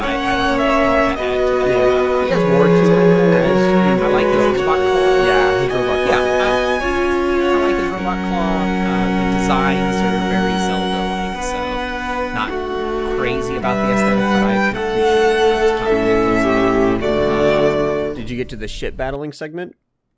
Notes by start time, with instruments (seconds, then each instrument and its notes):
0.00 cello A#3, viola C#4, violin C#5 F#5
0.58 violin E5
1.15 cello B3, viola F#4, violin B4 D#5
2.29 cello F3, viola G#4, violin C#5
3.40 cello F#3, viola F#4, violin A#4
3.98 cello G#3, violin B4
4.56 cello A#3, violin C#5 F#5
5.69 cello B3, violin D#5 G#5
6.79 cello C#4, viola F4, violin C#5
7.39 violin F#5
7.97 cello F#3, viola C#4, violin A#4
11.33 cello B3, viola D4, violin B4
12.49 cello A3, violin F#4
13.60 cello G3, violin B4 E5
14.17 violin F#5
14.49 violin G5
14.72 cello A3, violin A4 F#5
15.85 cello A2, viola C#4, violin E5
16.42 violin G4
16.99 cello D3, viola A3, violin F#4 D5